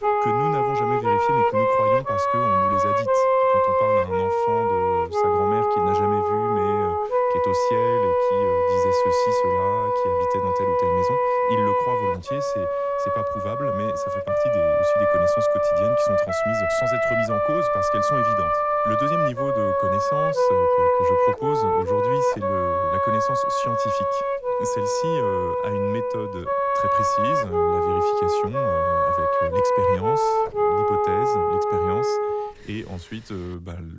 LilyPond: \new Staff \with { instrumentName = "saxophone" } { \time 4/4 \tempo 4 = 59 gis'4 ais'8 c''8 cis''4 c''4 | ais'4 gis'2 b'4~ | b'1 | cis''2 d''2 |
e''4 d''2 cis''4 | b'4 a'8 b'8 cis''2 | b'2 cis''4 gis'4 | cis''4 b'8 a'8 gis'2 | }